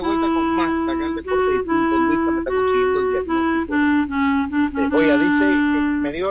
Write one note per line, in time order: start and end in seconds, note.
0.01 1.23 E4
1.24 1.64 F#4
1.64 2.46 E4
2.46 3.25 F#4
3.25 3.66 E4
3.67 4.07 D4
4.07 4.48 C#4
4.48 4.69 D4
4.71 4.89 C#4
4.89 6.11 D4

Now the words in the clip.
vuelta, estamos de vuelta con más acá en Deportes y Punto. Luisca me está consiguiendo el diagnóstico de. de- oiga, dice, me dijo